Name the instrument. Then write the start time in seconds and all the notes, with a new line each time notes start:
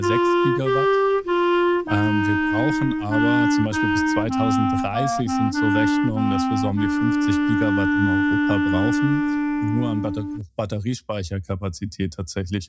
clarinet
0.00 F4
0.63 G4
1.24 F4
1.84 D#4
3.07 D4
3.69 D#4
4.26 C4
4.91 A#3
5.24 C4
5.51 D4
6.12 C4
6.73 D4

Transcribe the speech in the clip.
6 Gigawatt. Ähm, wir brauchen aber zum Beispiel bis 2030 sind so Rechnungen, dass wir so um die 50 Gigawatt in Europa brauchen. Nur an Batter Batteriespeicherkapazität tatsächlich.